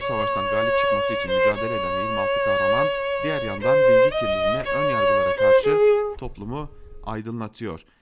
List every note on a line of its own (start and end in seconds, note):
0.00 1.28 C#5
1.28 1.53 C5
1.54 3.59 C#5
3.61 4.11 C5
4.11 4.62 D#5
4.65 5.37 C#5
5.37 5.62 C5
5.62 6.14 G#4